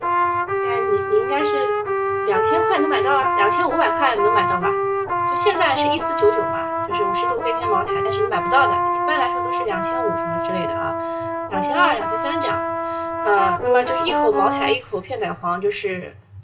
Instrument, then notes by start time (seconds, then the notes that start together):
trombone
0.02 F4
0.47 G4
1.38 G#4
1.85 G4
2.31 A4
2.75 G4
3.22 F4
3.70 E4
4.17 F4
4.61 G4
5.08 F4
5.53 E4
5.74 D4
6.00 E4
6.90 F4
7.39 E4
7.62 F4
7.86 G4
8.31 F4
9.69 E4
11.51 D4
11.99 E4
13.37 F4
13.61 B3
13.85 E4
14.09 D4
14.31 C#4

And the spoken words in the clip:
哎，你你应该是两千块能买到啊，两千五百块能买到吧？就现在是一四九九嘛，就是五十度飞天茅台，但是你买不到的，一般来说都是两千五什么之类的啊，两千二、两千三这样。呃，那么就是一口茅台，一口片仔癀，就是